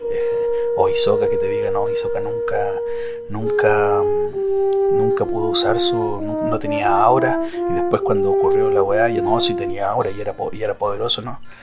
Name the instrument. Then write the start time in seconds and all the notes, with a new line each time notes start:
horn
0.00 A#4
3.40 G#4
4.31 G4
5.23 F4
6.16 D#4
6.62 D4
6.83 F4
7.07 E4
7.51 F4
7.98 G4
8.89 F4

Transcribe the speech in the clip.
Eh, o Isoka que te diga, no, Isoka nunca, nunca, mm, nunca pudo usar su, no, tenía aura, y después cuando ocurrió la weá, ya no, si tenía aura y era, y era poderoso, ¿no?